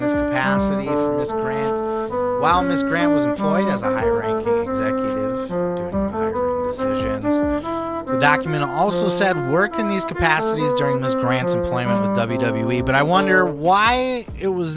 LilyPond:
\new Staff \with { instrumentName = "bassoon" } { \time 4/4 \tempo 4 = 142 d'4 g4 d4 a4~ | a4 b4 cis'4 d'4 | g4 c'8 ais8 a8 ais8 c'4~ | c'4 f4 g8 a8 b4 |
c'4 d'4 e'4 c'4 | f'4 f4 f'4 e'4 | f'8 a8 b4 c'4 f4 | g4 c2 d4 | }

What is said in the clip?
this capacity for Miss Grant while Miss Grant was employed as a high ranking executive doing the hiring decisions. The document also said worked in these capacities during Ms. Grant's employment with WWE, but I wonder why it was